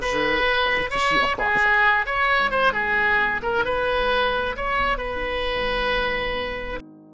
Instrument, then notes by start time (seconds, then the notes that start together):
oboe
0.01 B4
0.90 C#5
1.38 G#4
2.06 C#5
2.51 C5
2.73 G#4
3.42 A#4
3.65 B4
4.56 C#5
4.97 B4